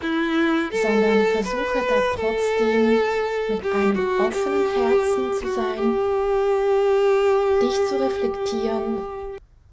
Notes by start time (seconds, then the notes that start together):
0.02 E4
0.71 A4
1.44 B4
2.16 A4
3.62 G4
3.95 F#4
4.32 G4
5.42 F#4
5.76 G4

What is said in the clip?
sondern versuche da trotzdem mit einem offenen Herzen zu sein, dich zu reflektieren